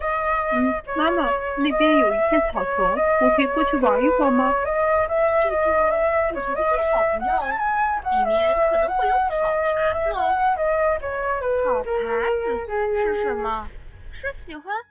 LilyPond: \new Staff \with { instrumentName = "flute" } { \time 4/4 \tempo 4 = 142 dis''2 cis''2 | dis''4 e''4 cis''4 dis''4 | cis''4 b'4 cis''4 dis''4 | e''4 dis''4 e''4 cis''8 dis''8 |
e''4 fis''8 gis''16 a''16 gis''4 fis''8 e''8~ | e''4 fis''4 dis''4. e''8 | fis''4 dis''4 cis''4 b'4 | ais'2 gis'2 | }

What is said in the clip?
嗯，妈妈，那边有一片草丛，我可以过去玩一会儿吗？这个我觉得最好不要，里面可能会有草爬子哦。草爬子是什么？是喜欢。